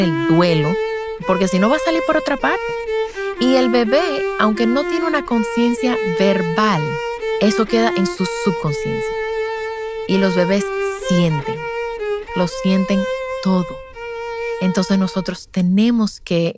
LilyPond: \new Staff \with { instrumentName = "violin" } { \time 4/4 \tempo 4 = 125 e'4 a'4. b'8 c''4~ | c''4 ais'4 a'8 g'8 f'4 | g'4. f'4. ais'4 | a'2 ais'4 a'8 g'8 |
f'4 ais'4 a'2~ | a'4 ais'4 g'4 c''8 ais'16 a'16 | ais'4 gis'8 ais'8 c''2~ | c''4 ais'2. | }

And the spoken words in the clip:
el duelo, porque si no va a salir por otra parte. Y el bebé, aunque no tiene una conciencia verbal, eso queda en su subconsciencia. Y los bebés sienten, lo sienten todo. Entonces nosotros tenemos que